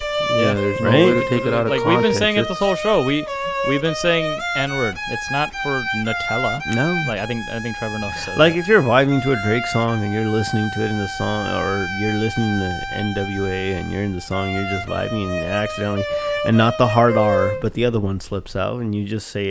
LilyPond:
\new Staff \with { instrumentName = "violin" } { \time 4/4 \tempo 4 = 109 d''4 c''2 ais'4 | dis''2 cis''4 dis''4 | f''8 fis''8 gis''4 g''4 f''4 | g''4 gis''2.~ |
gis''8 f''4. g''2~ | g''1~ | g''2 f''4 dis''4~ | dis''4 d''4 dis''4 c''4 | }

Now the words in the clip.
Yeah, Yeah. there's no Right? way to take it out of like context. we've been saying it this whole show. We we've been saying N word. It's not for Nutella. No. Like I think I think Trevor Noah. said Like that. if you're vibing to a Drake song and you're listening to it in the song, or you're listening to NWA and you're in the song, and you're just vibing and accidentally, and not the hard R, but the other one slips out, and you just say